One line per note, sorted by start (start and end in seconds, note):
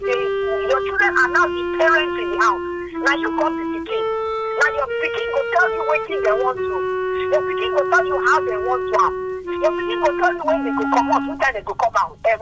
0.00 0.97 G4
0.99 2.90 F4
2.90 3.86 E4
3.86 4.83 A4
4.86 5.58 A#4
5.58 6.07 A4
6.08 6.53 G4
6.53 9.44 F#4
9.44 10.40 F4
10.43 11.40 C#4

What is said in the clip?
dey your children are now the parents in the house. Na you come be pikin. Na your pikin go tell you wetin dem wan do. Your pikin go tell you how dem wan do am. Your pikin go tell you when they go comot which time they go come out um,